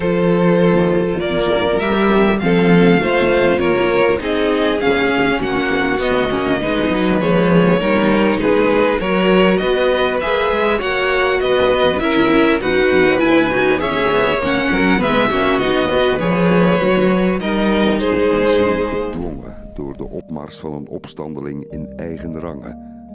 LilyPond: <<
  \new Staff \with { instrumentName = "violin" } { \time 4/4 \tempo 4 = 100 c''2 d''4 e''4 | f''2 cis''4 dis''4 | f''4 fis''4 dis''2 | cis''2 b'4 cis''4 |
dis''4 e''4 fis''4 dis''4 | e''4 fis''4 gis''4 e''4 | fis''4 e''4 dis''4 cis''4~ | cis''4 dis''4 c''2 | }
  \new Staff \with { instrumentName = "violin" } { \time 4/4 a'2 ais'2 | a'4 c''4 ais'4 gis'4~ | gis'4 fis'2 b'4~ | b'4 ais'4 gis'4 ais'4 |
b'2 cis''4 b'4 | ais'4 b'2 cis''4~ | cis''8 ais'8 b'8 fis'4 b'4.~ | b'4 ais'4 gis'2 | }
  \new Staff \with { instrumentName = "viola" } { \time 4/4 f'2. g'4 | c'4 f'2 dis'4 | cis'2 b8 cis'8 dis'4 | gis4 dis'2 fis'4~ |
fis'4 gis'4 fis'2 | e'4 fis'4 e'8 fis'8 gis'4 | cis'4 b8 cis'8 dis'8 fis'8 gis'4 | fis'4 dis'2. | }
  \new Staff \with { instrumentName = "cello" } { \time 4/4 f2 ais4 g4 | f4 a4 ais4 c'4 | cis'4 ais4 b8 ais8 gis8 fis8 | f4 g4 gis4 fis4 |
b4 ais8 gis8 ais4 b4 | cis'4 dis'4 e'8 dis'8 cis'8 b8 | ais8 fis8 gis8 ais8 b4 f4 | fis4 g4 gis2 | }
>>